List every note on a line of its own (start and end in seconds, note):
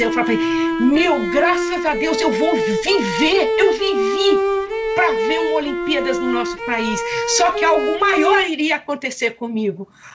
0.00 0.94 E4
0.94 1.87 F4
1.91 2.85 A4
2.85 3.32 A#4
3.32 3.78 A4
3.78 4.68 G4
4.68 5.62 A4
5.65 6.57 F4
6.57 7.50 A#4
7.52 7.99 G#4
7.99 8.45 G4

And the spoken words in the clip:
Aí eu falei, meu, graças a Deus, eu vou viver, eu vivi para ver uma Olimpíadas no nosso país. Só que algo maior iria acontecer comigo,